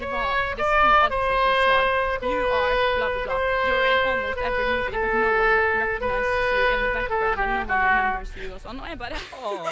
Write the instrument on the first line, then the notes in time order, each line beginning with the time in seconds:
oboe
0.00 C#5
0.58 D5
1.10 C5
2.21 B4
3.28 C5
4.35 B4
4.92 A4
6.00 B4
7.09 A4
7.36 G4
7.68 F#4